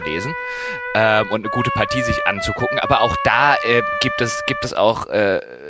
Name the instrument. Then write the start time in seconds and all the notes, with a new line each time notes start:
trumpet
0.00 B4
1.43 C#5
1.87 D5
2.35 E5
2.58 D5
2.83 C#5
3.30 D5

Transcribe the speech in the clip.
lesen ähm, und eine gute Partie sich anzugucken. Aber auch da äh, gibt es gibt es auch äh,